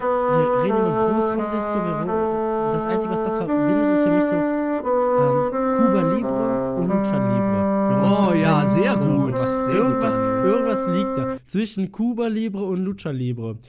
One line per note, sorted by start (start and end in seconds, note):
0.00 0.68 B3
0.68 1.37 A3
1.37 2.06 G#3
2.06 3.44 A3
3.46 4.83 D4
4.83 5.51 B3
5.51 6.20 C4
6.20 6.87 C3
6.87 9.29 G3
9.30 11.37 C4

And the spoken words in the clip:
wir reden über Großraumdisco. Wir, das Einzige, was das verbindet, ist für mich so, ähm, Cuba Libre und Lucha Libre. Irgendwas- Oh ja, sehr gut. irgendwas. Sehr gut, irgendwas, Daniel. Irgendwas liegt da. Zwischen Cuba Libre und Lucha Libre.